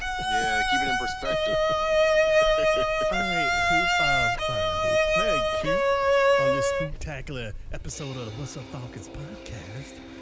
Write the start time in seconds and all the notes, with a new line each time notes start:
0.00 F#5
1.24 D#5
3.12 F5
4.38 D#5
5.64 C#5